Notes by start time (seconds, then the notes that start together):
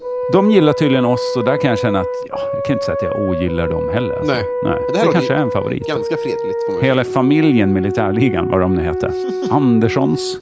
0.00 B4
2.30 C#5
3.46 B4
5.80 A#4
6.93 F#4